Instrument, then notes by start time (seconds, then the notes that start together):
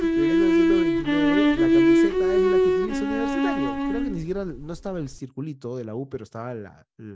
viola
0.00 E4
1.05 D4
1.57 E4
2.11 F#4
2.88 C#4